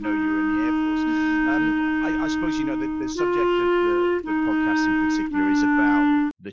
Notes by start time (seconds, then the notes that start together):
0.00 D#4
3.15 F4
4.23 D#4
5.30 D4